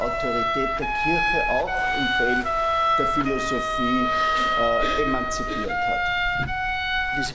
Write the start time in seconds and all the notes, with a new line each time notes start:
0.00 E5
0.81 G#5
1.67 F#5
2.44 E5
3.24 D#5
5.68 F5
6.46 F#5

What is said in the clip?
Autorität der Kirche auch im Feld der Philosophie äh, emanzipiert hat. Diese